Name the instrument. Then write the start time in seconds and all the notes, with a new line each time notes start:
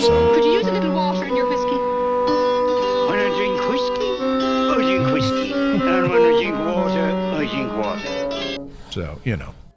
bassoon
0.00 A#3
0.61 F#3
1.27 B3
4.17 C4
5.48 C#4
5.77 C4
6.11 A#3
6.42 G#3
6.74 F#3
7.37 G#3
8.01 C#3